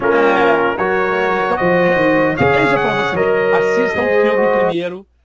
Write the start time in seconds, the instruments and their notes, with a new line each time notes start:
0.00 tuba A#3, trombone C#4, horn F4, trumpet A#4
0.76 tuba F#3, trombone F#4, horn A#4, trumpet C#5
1.57 tuba F3, horn C5, trumpet D#5
1.95 tuba D#3
2.33 tuba C#3, trombone G#4, horn C#5, trumpet F5
2.76 trumpet F#5
3.13 tuba F#3, trombone A#4, trumpet D#5
3.94 tuba G#3, trombone G#4, horn C5
4.36 trombone F#4